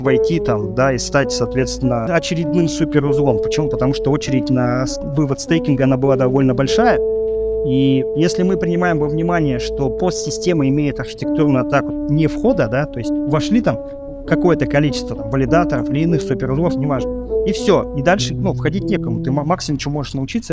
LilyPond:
\new Staff \with { instrumentName = "tuba" } { \time 4/4 \tempo 4 = 99 a8 gis8 fis4 b4 cis'4 | d'4 a2 d'4 | cis'4 b4 g4 a4~ | a1~ |
a2~ a8 d'4.~ | d'8 cis'4 d'4 cis'4 d'8~ | d'8 b8 cis'8 d'4 g4 c'8 | b8 a8 b4 b,4 e4 | }